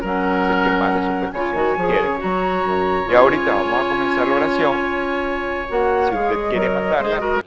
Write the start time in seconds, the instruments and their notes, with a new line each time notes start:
0.00 bassoon F#3, clarinet C#4, oboe A#4, flute F#5
1.31 bassoon C#3, clarinet F4, oboe C#5, flute G#5
1.54 bassoon D#3, clarinet F#4
1.77 bassoon F3, clarinet G#4
1.99 bassoon C#3
2.17 bassoon F#3, clarinet F#4, flute A#5
2.64 bassoon F#2
3.04 bassoon C#3, clarinet F4, flute G#5
3.92 bassoon C#4
5.68 bassoon A#3, clarinet F#4, flute F#5
6.11 bassoon G#3, clarinet G#4, flute F5
6.31 flute D#5
6.53 bassoon F#3, clarinet A#4
6.97 bassoon G#3, clarinet G#4, oboe C5
7.18 clarinet F#4, oboe A#4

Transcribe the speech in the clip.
Así que mande su petición si quiere. Y ahorita vamos a comenzar la oración. Si usted quiere mandarla, pues